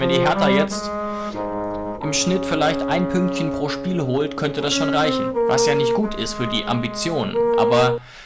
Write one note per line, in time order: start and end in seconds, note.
0.00 0.33 F3
0.33 0.66 G3
0.70 1.32 G#3
1.32 1.99 G#2
2.00 4.67 C#3
4.68 5.01 C#4
5.01 5.33 C4
5.33 6.00 A#3
6.02 7.32 G#3
7.32 7.98 A#3